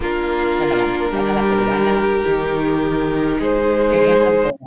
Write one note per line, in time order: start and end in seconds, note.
0.00 1.11 A#3
0.00 2.25 D4
0.00 1.11 F4
0.00 3.41 A#4
1.11 2.24 G3
1.11 3.37 G4
2.25 3.39 D#3
2.25 4.50 D#4
3.38 4.50 G#3
3.38 4.50 G#4
3.38 4.50 C5